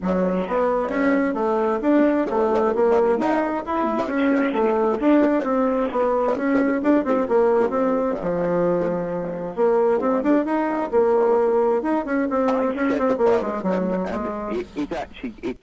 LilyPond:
\new Staff \with { instrumentName = "bassoon" } { \time 4/4 \tempo 4 = 132 fis4 b4 cis'4 a4 | d'4 a4 ais4 dis'4 | e'4 cis'4 a4 d'4 | c'4 b4 cis'4 d'8 c'8 |
ais4 c'4 f2~ | f4 ais4 c'8 d'8 dis'4 | ais2 dis'8 cis'8 c'4 | cis'8 c'8 ais8 gis8 fis4 gis4 | }